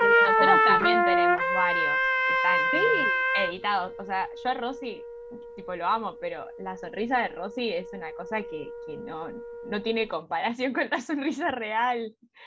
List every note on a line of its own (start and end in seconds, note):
0.00 0.26 A#4
0.26 0.81 A4
0.83 1.37 F4
1.38 3.52 C5
3.52 10.07 A#4